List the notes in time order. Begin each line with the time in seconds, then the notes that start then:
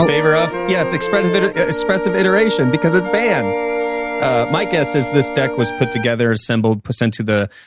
0.00 A#3 D4 A#4 D5
0.25 D#4
0.50 F3 F4 C5
0.76 C4
0.99 F4 A4
1.26 D#4
1.52 A#3 D4 A#4
3.04 F5
5.57 G5